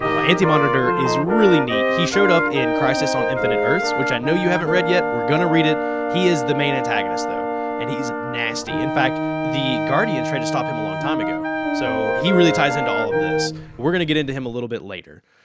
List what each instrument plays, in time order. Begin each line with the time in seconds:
0.00 tuba D#3, trombone G4, horn A#4, trumpet D#5
0.42 tuba A#3, trombone F4, trumpet D5
0.82 tuba F3, horn A4, trumpet C5
1.04 trombone D#4
1.26 tuba A#3, trombone D4, horn F4, trumpet A#4
1.67 tuba C4, trombone G4, horn C5, trumpet D#5
2.11 tuba D4, trombone F4, horn A#4, trumpet F5
2.54 tuba D#4, trombone D#4, trumpet G5
2.74 tuba D4
2.94 tuba C4, horn C5
3.15 tuba A#3
3.35 tuba G#3, trumpet F5
3.79 tuba A#3, trombone D4, horn A#4
4.21 tuba D#3, trombone D#4, trumpet G5
4.64 tuba A#3, trombone D4, trumpet F5
8.65 tuba D#3, trombone D#4, trumpet G5
10.99 tuba D#4
11.20 trumpet F5
11.42 trumpet G5
11.63 tuba D4
11.83 tuba C4, horn C5
12.04 tuba A#3
12.24 tuba G#3, trumpet F5
12.66 tuba A#3, trombone D4, horn A#4
13.09 tuba D#3, trombone A#3, trumpet G5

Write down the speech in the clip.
Oh, Anti Monitor is really neat. He showed up in Crisis on Infinite Earths, which I know you haven't read yet. We're going to read it. He is the main antagonist, though, and he's nasty. In fact, the Guardians tried to stop him a long time ago. So he really ties into all of this. We're going to get into him a little bit later.